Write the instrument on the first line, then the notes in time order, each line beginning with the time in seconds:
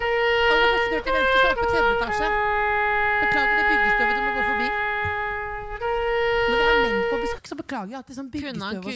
oboe
0.00 A#4
1.05 C5
1.56 A#4
2.07 G#4
5.80 A#4